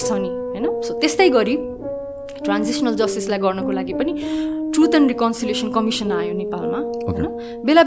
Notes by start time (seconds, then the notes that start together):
0.00 B3
0.60 A#3
1.18 B3
1.81 C#4
2.41 D4
2.99 G3
3.58 C4
3.91 D4
4.21 D#4
4.81 A#3
5.41 B3
6.02 G#3
6.59 A#3